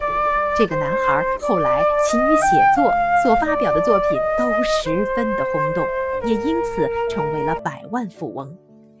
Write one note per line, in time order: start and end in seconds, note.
0.00 0.67 D5
0.69 1.38 C5
1.41 2.07 D5
2.07 2.41 D#5
2.41 2.76 G5
2.76 3.45 F5
3.45 4.13 D5
4.13 4.82 D#5
4.84 6.21 C5
6.21 7.59 A#4